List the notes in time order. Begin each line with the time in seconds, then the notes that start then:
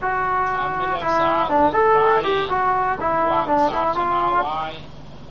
0.01 F#4
1.01 E4
1.49 D4
1.72 A4
2.23 G4
2.49 F#4
3.00 E4
3.46 D4
3.72 E4
3.95 F4